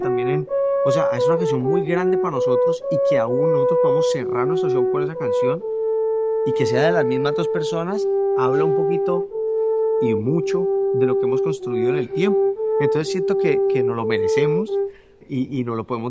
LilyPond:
\new Staff \with { instrumentName = "horn" } { \time 4/4 \tempo 4 = 129 fis'4 cis''4. b'8 a'8 g'8 | fis'4 b'4 cis''4 b'4~ | b'4 fis'2 b'4 | a'1~ |
a'4 g'2. | a'2 g'2~ | g'4 fis'4 g'4 a'4 | g'2 a'4. g'8 | }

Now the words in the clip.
también en o sea, es una canción muy grande para nosotros y que aún nosotros podamos cerrar nuestro show con esa canción y que sea de las mismas dos personas, habla un poquito y mucho de lo que hemos construido en el tiempo. Entonces siento que, que nos lo merecemos y, y nos lo podemos